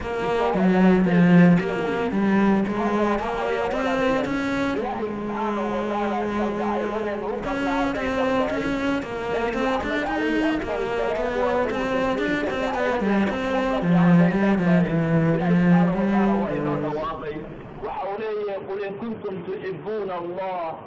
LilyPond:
\new Staff \with { instrumentName = "cello" } { \time 4/4 \tempo 4 = 113 ais4 fis4 f4 ais4 | g4 gis4 ais4 c'4 | cis'4 gis2.~ | gis2 cis'4 c'4 |
cis'4 ais4 c'8 d'8 dis'4 | ais4 b4 c'4 d'8 c'8 | b8 g8 c'4 f4 g8 f8 | e4 f4 g4 d4 | }